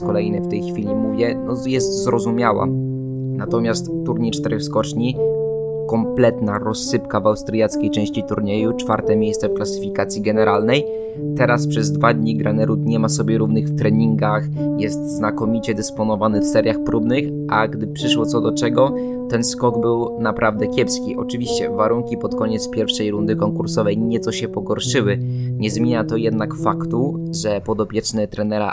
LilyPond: \new Staff \with { instrumentName = "tuba" } { \time 4/4 \tempo 4 = 70 f4 c'4 g4 c4 | f8 e8 d4 a4 b4 | cis'4 d'8 cis'8 b8 a8 g4 | a4 d2.~ |
d4 d'4 cis'4 d'4 | d4 d'4 b4 ais4 | b4 ais4 b4 e4 | fis4 b,4 dis4 e4 | }